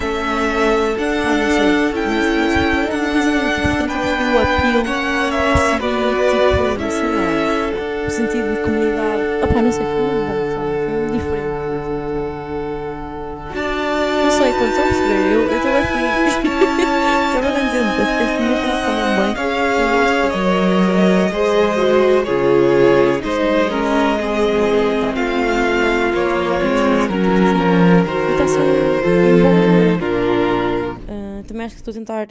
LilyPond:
<<
  \new Staff \with { instrumentName = "violin" } { \time 4/4 \tempo 4 = 62 e''4 fis''4 g''4 fis''4 | g''4 fis''8 e''8 d''4 e''4 | fis''1~ | fis''2 a''2 |
gis''4 a''4 gis''4 fis''4 | f''4 dis''2 cis''4 | dis''2 f''4 cis''4 | ais'4 c''2 ais'4 | }
  \new Staff \with { instrumentName = "violin" } { \time 4/4 a'1 | b'4 cis''4 b'4 a'4~ | a'1~ | a'2 d''4 b'4~ |
b'4 cis''4 dis''2 | cis''2 c''4 gis'4 | c''8 ais'8 gis'4 f'2 | ais'2 a'4 f'4 | }
  \new Staff \with { instrumentName = "viola" } { \time 4/4 cis'4 d'4 e'4 d'4~ | d'4 cis'4 fis'4 e'4 | d'1~ | d'2 fis'2 |
e'2 dis'2 | gis'4 ais'4 gis'8 fis'8 f'4 | dis'8 cis'8 c'2 ais8 c'8 | cis'4 fis'4 f'8 dis'8 d'4 | }
  \new Staff \with { instrumentName = "cello" } { \time 4/4 a4 d'4 cis'4 d'4 | b4 ais4 b4 cis'4 | d'2 d2~ | d2 d'4 dis'4 |
e'4 cis'4 c'2 | cis'4 fis4 gis4 cis4 | gis2 a4 ais8 gis8 | fis8 f8 dis4 f4 ais,4 | }
>>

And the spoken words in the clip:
Pá, não sei. Mas, mas ali alguma coisa em mim. Tipo, de repente eu percebi o appeal percebi, tipo, sei lá, o sentido de comunidade. Opá, não sei, foi mesmo bom, sabem? Foi mesmo diferente daquilo que estou habituada. Não sei, pronto, estão a perceber, eu estou bem feliz. estou bem contente. Este, mês está-me a correr mesmo bem e não é suposto. Tipo, janeiro não é suposto ser um bom mês. Janeiro é suposto ser um mês bué, dark, nanana. Obviamente os meus janeiros têm sido todos assim. E está a ser um, um bom janeiro. Uh, também acho que estou a tentar.